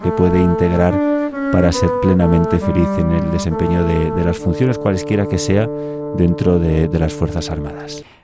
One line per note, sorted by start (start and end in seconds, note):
0.00 0.86 A3
0.88 1.30 D4
1.30 1.71 C#4
1.71 2.15 B3
2.18 2.59 A3
2.59 3.46 G3
3.49 4.36 A3
4.37 8.02 D3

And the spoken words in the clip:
que puede integrar para ser plenamente feliz en el desempeño de, de las funciones, cualesquiera que sea, dentro de, de las Fuerzas Armadas?